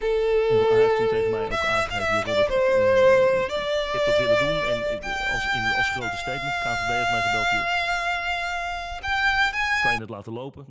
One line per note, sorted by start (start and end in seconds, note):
0.01 1.50 A4
1.50 1.88 E5
1.90 1.99 F5
1.99 2.24 E5
2.26 2.49 D5
2.49 3.49 C5
3.49 4.99 D5
5.02 6.00 G5
6.00 9.00 F5
9.03 9.52 G5
9.52 9.99 G#5